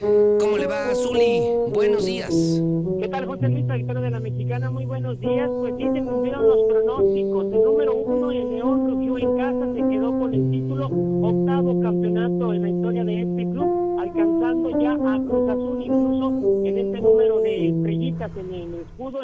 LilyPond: \new Staff \with { instrumentName = "tuba" } { \time 4/4 \tempo 4 = 106 gis4 cis'8 b8 ais4 gis8 fis8 | e4 fis4 b,2~ | b,4~ b,16 b4 c'8 b8 a8.~ | a16 g4 a4 b4 c'8.~ |
c'16 b4 c'4 c4 f8.~ | f1 | f'4 e'4 d'8 c'8 b4 | c'4 g4 a4 e4 | }